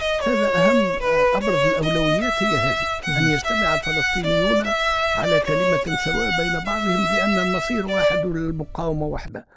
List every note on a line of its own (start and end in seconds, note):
0.00 0.20 D#5
0.20 1.00 C#5
1.00 1.40 B4
1.41 1.81 C#5
1.82 2.21 D#5
2.21 3.01 E5
3.03 3.43 F#5
3.44 3.82 E5
3.82 4.22 F#5
4.23 4.63 D5
4.64 5.23 E5
5.23 5.43 D5
5.45 5.85 C#5
5.86 6.65 F#5
6.65 7.85 E5
7.88 8.28 D5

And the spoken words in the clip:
هذا أهم أبرز الأولويات هي هذه أن يجتمع الفلسطينيون على كلمة سواء بين بعضهم لأن المصير واحد والمقاومة واحدة.